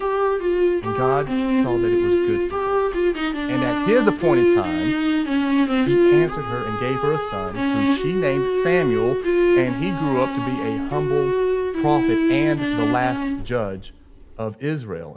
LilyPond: \new Staff \with { instrumentName = "viola" } { \time 4/4 \tempo 4 = 143 g'4 f'4 g'4 c'4 | f'2 g'4 f'8 dis'8 | d'2 f'4 dis'4~ | dis'8 cis'4 c'8 f'4 gis'4~ |
gis'2 cis'4 fis'4~ | fis'2 f'4 cis'4~ | cis'2 fis'2 | e'2 d'4 cis'4 | }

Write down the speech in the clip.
and God saw that it was good for her. And at His appointed time, he answered her and gave her a son, who she named Samuel, and he grew up to be a humble prophet and the last judge of Israel.